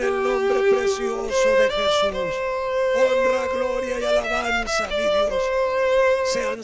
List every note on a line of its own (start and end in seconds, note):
0.00 1.27 G4
1.29 1.69 C5
1.69 2.11 D5
2.12 4.00 C5
4.00 4.22 D5
4.23 4.43 E5
4.43 4.64 F5
4.66 4.87 E5
4.90 5.30 D5
5.30 6.56 C5